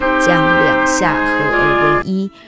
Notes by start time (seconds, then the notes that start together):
0.00 C4 D#4 G4 C5
1.02 G#3 G#4
1.50 F4 D5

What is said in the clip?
将两下合而为一，